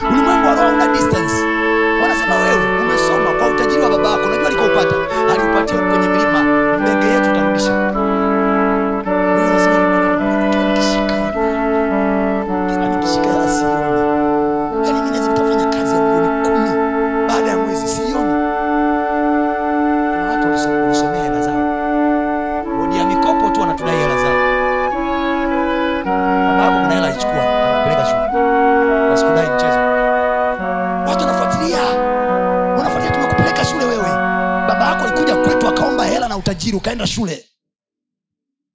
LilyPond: <<
  \new Staff \with { instrumentName = "flute" } { \time 4/4 \tempo 4 = 53 a'8 b'8 cis''4 d''2 | cis''4 d''4 b'4 a'4 | d''4 e''2 fis''4~ | fis''4 e''2. |
fis''1 | a''4 gis''2 fis''8. e''16 | dis''8 e''8 fis''8 e''8 dis''4 cis''4 | b'4 cis''2 b'4 | }
  \new Staff \with { instrumentName = "oboe" } { \time 4/4 e'4 a'2~ a'8 b'8~ | b'8 a'16 g'16 a'4 g'8. fis'16 e'4 | a'4 b'4 a'2~ | a'1~ |
a'1~ | a'4 d''4 cis''8 b'8 ais'4 | b'4 fis'2~ fis'8 e'8 | dis'4 gis'4 fis'2 | }
  \new Staff \with { instrumentName = "clarinet" } { \time 4/4 cis'8 d'8 e'4 fis'2 | g'8 fis'16 e'16 d'2 cis'4 | d'2 cis'4 d'4~ | d'4 cis'2. |
d'1 | e'4 fis'4 e'4 cis'4 | b4 cis'4 b4 ais4 | b2 ais4 dis'4 | }
  \new Staff \with { instrumentName = "bassoon" } { \time 4/4 a2 fis8 e8 d4 | e8 a8 fis8 d8 g2 | fis4 g4 a8 g8 fis8 e8 | d4 a2. |
d'2 d4 d'4 | cis'4 b4 cis'4 fis4 | gis4 ais4 b4 fis4 | gis8 fis8 e4 fis4 b,4 | }
>>